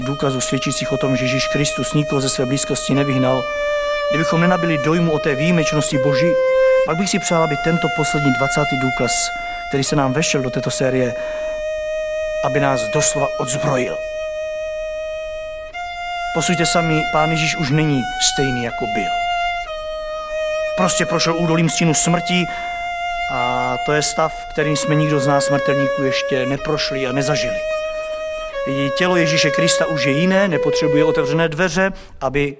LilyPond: \new Staff \with { instrumentName = "violin" } { \time 4/4 \tempo 4 = 61 dis''2. d''4~ | d''4 dis''4 c''4 f''4~ | f''2 dis''2~ | dis''1 |
f''2 fis''4 f''4 | dis''2 f''2~ | f''4 cis''2 dis''4~ | dis''4 cis''2 b'4 | }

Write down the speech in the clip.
důkazů svědčících o tom, že Ježíš Kristus nikoho ze své blízkosti nevyhnal, kdybychom nenabili dojmu o té výjimečnosti Boží, pak bych si přál, aby tento poslední 20. důkaz, který se nám vešel do této série, aby nás doslova odzbrojil. Posuďte sami, pán Ježíš už není stejný, jako byl. Prostě prošel údolím stínu smrti a to je stav, kterým jsme nikdo z nás smrtelníků ještě neprošli a nezažili. Tělo Ježíše Krista už je jiné, nepotřebuje otevřené dveře, aby